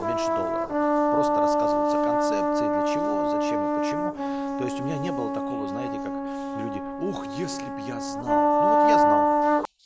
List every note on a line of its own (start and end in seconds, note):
0.00 0.69 E4
0.69 4.13 D4
4.13 8.25 C#4
8.25 9.63 D4